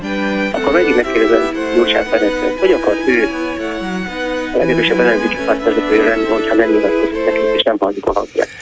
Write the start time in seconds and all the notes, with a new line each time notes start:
0.00 G3 D4 B4 G5
0.53 A3 C4 A4 F#5
0.74 B3
0.81 D4
1.03 C4 E4 G4 E5
1.29 B3
1.54 A3 C5 F#5
2.04 B3 D#4 B4
2.56 E4 G#5
2.79 D#4
3.07 C#4 C#5
3.31 B3
3.57 A3 F#5
3.81 F#3
4.07 B3 D#4 B4
4.59 E3 E4 G#5
4.86 F#3
5.08 G#3 B3
5.36 A3 C#4
5.58 B3 D4 E5
5.85 G#4
6.08 C#4 E4 A4
6.23 C4
6.37 D4
6.60 E4 G#4 B4
7.11 A3 A4 C5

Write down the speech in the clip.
Akkor megint megkérdezem Gyurcsán Ferencet, hogy akar ő a legerősebb ellenzéki párt vezetője lenni, hogyha nem nyilatkozik nekünk, és nem halljuk a hangját.